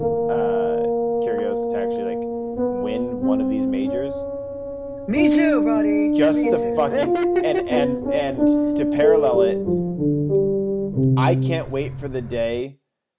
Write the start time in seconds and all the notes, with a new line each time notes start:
0.00 A#3
2.56 B3
3.21 C4
3.84 C#4
5.15 D4
6.43 A#3
7.05 F4
7.69 B3
8.04 C#4
8.38 D4
9.00 A3
9.33 G3
9.66 F3
9.97 D3
10.28 G3
10.95 C3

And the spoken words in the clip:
uh Kyrgios to actually like win one of these majors, me too, buddy. just Me to too. fucking and and and to parallel it. I can't wait for the day